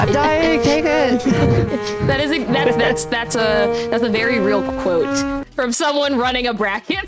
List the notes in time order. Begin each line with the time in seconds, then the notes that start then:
0.00 G#3
0.42 A#3
0.83 B3
1.27 A#3
1.66 G#3
2.50 D#3
3.31 A#3
4.18 C4
5.01 C#4